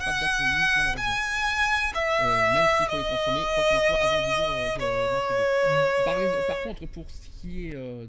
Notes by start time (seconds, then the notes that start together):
0.00 F#5
0.97 G#5
1.94 E5
2.88 D#5
4.79 C#5